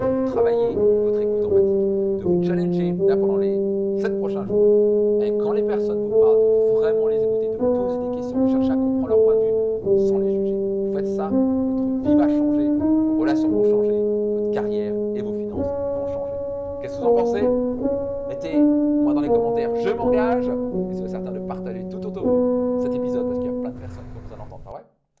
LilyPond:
\new Staff \with { instrumentName = "tuba" } { \time 4/4 \tempo 4 = 81 c'8 ais8 gis4 g4 f4 | g2 gis2~ | gis16 a2 b4 c'8.~ | c'16 a4 g2 c'8.~ |
c'16 d'4 dis'4 gis4.~ gis16~ | gis4 cis'2 ais8 b8 | cis'4 d'4 ais4 b4 | fis2 b2 | }